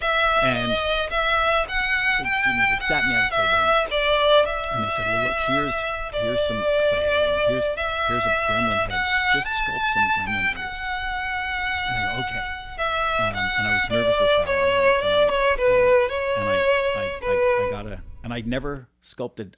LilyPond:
\new Staff \with { instrumentName = "violin" } { \time 4/4 \tempo 4 = 108 e''4 dis''4 e''4 fis''4 | g''4 fis''4 e''4 d''4 | e''2. d''4~ | d''2 e''2 |
fis''4 a''4. g''8 fis''4~ | fis''2. e''4 | fis''4 d''4 cis''4 d''8 cis''8 | b'4 cis''2 b'4 | }